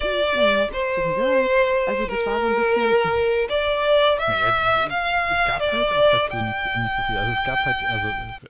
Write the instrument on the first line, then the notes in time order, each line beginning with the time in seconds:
violin
0.00 D5
0.73 C5
2.08 A#4
3.49 D5
4.19 E5
4.89 F5
5.59 D5
6.30 G5